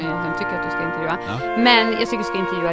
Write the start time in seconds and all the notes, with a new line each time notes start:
0.00 A#2 D4 F4 A#4
1.35 A3 F4 C5 F5
2.03 A#3 A#4 C#5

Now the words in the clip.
jag egentligen tycker att du ska intervjua. Ja. Men jag tycker du ska intervjua